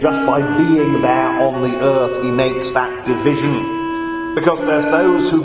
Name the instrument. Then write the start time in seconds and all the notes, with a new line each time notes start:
clarinet
0.01 C#4
0.38 D4
0.76 E4
1.50 F#4
3.04 E4
4.56 D4